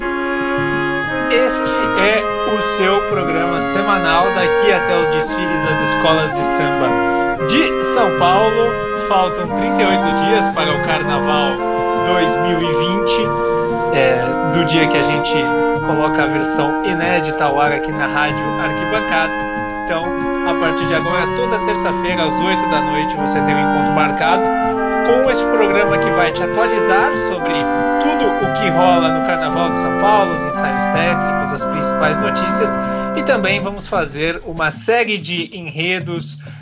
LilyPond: <<
  \new Staff \with { instrumentName = "flute" } { \time 4/4 \tempo 4 = 57 cis''4 dis''2 f''4 | g''4 gis''4 f''4 dis''4~ | dis''4 f''8 g''8 gis''4 f''4 | d''4 f''2 g''4~ |
g''4 gis''2. | ais''4 a''4 g''4 f''8 dis''8 | d''4 c''4 f''4 e''4 | d''2 c''2 | }
  \new Staff \with { instrumentName = "oboe" } { \time 4/4 gis'4. ais'8 c''4 cis''4~ | cis''4 c''4 gis'8 ais'8 c''4~ | c''4 ais'4 gis'8 ais'8 c''4 | ais'1~ |
ais'4 c''2 cis''4~ | cis''4 c''4 ais'4 a'8 g'8 | f'8 g'8 a'4 g'2 | a'4 g'8 f'8 e'2 | }
  \new Staff \with { instrumentName = "clarinet" } { \time 4/4 f'4 dis'4 gis'2 | ais'4 dis'4 f'4 g'4 | gis'4 d'8 e'8 f'2~ | f'4. dis'8 f'8 d'8 dis'4~ |
dis'2. f'4 | fis'8 f'8 dis'4 d'4 c'4 | d'8 e'8 f'4 d'4 c'4~ | c'4 b4 g2 | }
  \new Staff \with { instrumentName = "bassoon" } { \time 4/4 cis'4 c'4 gis4 cis'4 | ais4 gis4 cis'4 c'4 | gis4 g4 f8 g8 a4 | ais4. c'8 d'8 ais8 dis'4 |
dis4 gis2 cis'4 | fis2 g4 a4 | ais4 a4 b4 c'4 | f4 g4 c2 | }
>>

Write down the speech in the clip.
Este é o seu programa semanal daqui até os desfiles das escolas de samba de São Paulo. Faltam 38 dias para o Carnaval 2020, é, do dia que a gente coloca a versão inédita ao ar aqui na Rádio Arquibancada. Então, a partir de agora, toda terça-feira às 8 da noite, você tem um encontro marcado com esse programa que vai te atualizar sobre tudo o que rola no Carnaval de São Paulo, os ensaios técnicos, as principais notícias e também vamos fazer uma série de enredos